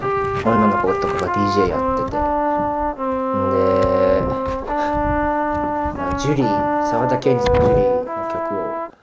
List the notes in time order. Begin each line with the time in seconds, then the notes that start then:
0.01 G4
0.45 F4
0.86 G4
1.26 F4
1.72 C4
2.11 D4
2.96 C4
4.68 D4
5.95 C#4
6.41 D4
7.22 B3
8.05 E4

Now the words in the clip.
う女の子とかが DJ やってて であのジュリー沢田研二のジュリーの曲を